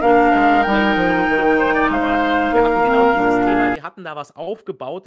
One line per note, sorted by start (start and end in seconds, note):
0.00 0.32 A#3
0.00 0.64 D4
0.00 1.56 A#4
0.00 0.62 F5
0.34 0.65 G#3
0.62 0.95 G3
0.62 2.83 D#4
0.62 1.87 G5
0.95 1.27 F3
1.28 1.89 D#3
1.58 1.73 C5
1.73 1.89 D5
1.89 2.51 G#3
1.89 2.55 C5
1.89 3.76 F5
2.51 3.13 A#3
2.51 3.45 A#4
2.83 3.14 C4
3.14 3.76 A#2
3.14 3.76 D4
3.45 3.76 G#4